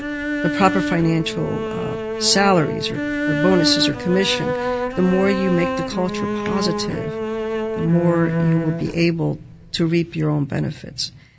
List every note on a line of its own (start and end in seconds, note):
0.00 0.98 D4
1.01 2.95 A3
2.95 3.93 D4
3.93 4.91 B3
4.91 5.89 C4
5.91 6.89 G#3
6.94 7.88 A3
7.88 8.86 E3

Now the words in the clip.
the proper financial uh, salaries or, or bonuses or commission, the more you make the culture positive, the more you will be able to reap your own benefits.